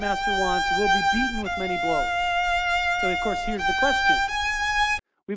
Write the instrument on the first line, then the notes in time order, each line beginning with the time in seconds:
violin
0.00 G5
1.45 F5
3.57 G5
4.28 G#5